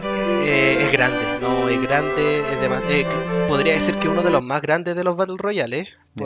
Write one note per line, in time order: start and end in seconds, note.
0.00 0.47 G3
0.00 0.24 G4
0.00 0.46 B4
0.00 0.48 D5
0.24 0.47 F4
0.46 0.94 A3
0.46 0.94 E4
0.46 0.93 C5
0.46 0.72 E5
0.72 0.93 F5
0.93 1.40 B3
0.93 1.40 D4
0.93 1.39 D5
0.93 1.40 G5
1.39 2.10 C4
1.39 1.88 C4
1.39 1.86 G4
1.39 2.80 E5
1.87 2.34 G4
1.87 3.96 C5
2.10 2.33 B3
2.34 2.57 A3
2.34 3.04 A4
2.57 2.80 G3
2.82 3.04 F3
2.82 4.40 D5
3.04 3.25 E3
3.04 3.27 G4
3.25 3.48 F3
3.25 3.50 A4
3.51 4.40 G3
3.51 3.73 G4
3.73 3.96 D4
3.96 4.20 G4
3.96 4.40 B4
4.22 4.40 F4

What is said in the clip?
Eh, es grande, no, es grande, es dema- eh, podría decir que uno de los más grandes de los Battle Royale, Ya.